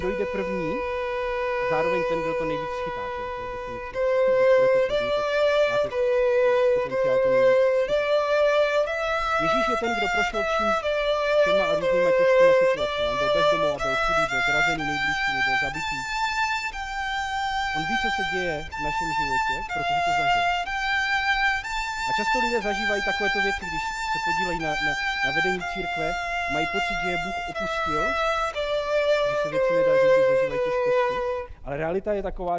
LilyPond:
\new Staff \with { instrumentName = "violin" } { \time 4/4 \tempo 4 = 61 b'1 | c''4 d''4 b'4 c''4 | d''4 e''4 f''8 e''8 d''4 | c''4 d''4 e''8 f''8 g''4 |
a''4 g''2 a''4 | f''4 g''4 a''4 g''4 | a''4 g''4 f''2 | e''4 d''4 c''4 b'4 | }